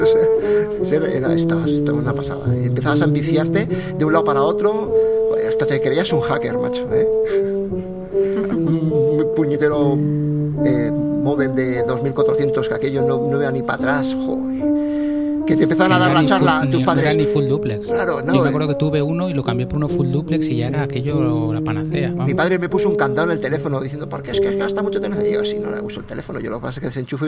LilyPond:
\new Staff \with { instrumentName = "tuba" } { \time 4/4 \tempo 4 = 74 a8 gis8 fis8 e8 d8 cis8 b,8 d8 | e8 fis8 gis4 a4. ais8 | b8 a8 g8 fis8 g8 e8 a4 | d4 d'4 c'8 ais8 a4 |
ais4 c'4 d'4 dis'4 | c'4 gis4 ais8 c'8 cis'4 | fis8 f8 dis8 cis8 dis4 f8 fis8 | gis4 cis4 g4 gis4 | }